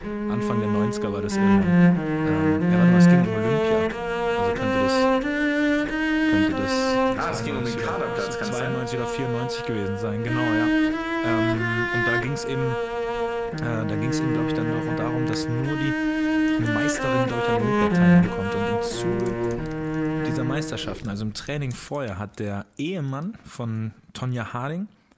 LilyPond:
\new Staff \with { instrumentName = "cello" } { \time 4/4 \tempo 4 = 92 gis2 g8 f8 dis4 | f4 a4 ais4 c'4 | d'4 dis'4 c'4 ais4~ | ais2.~ ais8. dis'16~ |
dis'8. e'4 f'4 ais4~ ais16~ | ais8. dis2.~ dis16 | dis'4. d'8 c'8 ais8 gis8 f8 | ais4 ais,4 dis2 | }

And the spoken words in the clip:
Anfang der 90er war das irgendwann. Ähm, ja, warte mal, es ging um Olympia. Also könnte das könnte das Ah, es ging um den 92 oder- Kaderplatz, kann es sein? 92 oder 94 gewesen sein, genau, ja. Ähm, und da ging es eben, äh, da ging es eben, glaube ich, dann dar- darum, dass nur die Meisterin, glaube ich, an Olympia teilnehmen konnte. Und im Zuge dieser Meisterschaften, also im Training vorher, hat der Ehemann von Tonja Harding